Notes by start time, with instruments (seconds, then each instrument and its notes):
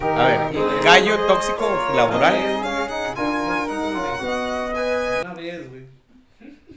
0.00 tuba D#3, trombone D#4, flute G4, violin A#4
0.54 tuba G#3, trombone C4, flute D#4, violin G#4
1.05 trombone G#4, flute C5, violin D#5
1.58 tuba A#3, trombone F4, flute A#4, violin C#5
2.10 tuba C4, trombone D#4, flute G#4, violin D#5
2.60 tuba C#4, trombone C#4, violin F5
2.88 trombone D#4, violin F#5
3.15 tuba D4, trombone F4, flute A#4, violin G#5
3.68 trombone D#4, tuba D#4, violin F#5
3.94 tuba C#4, trombone F4
4.19 tuba B3, trombone F#4, flute D#5
4.75 trombone B4, violin G#5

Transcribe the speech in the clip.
A ver, hablando de ¿y eso, gallo tóxico laboral. vez, güey, una, una- esa es una anécdota. Una vez, güey.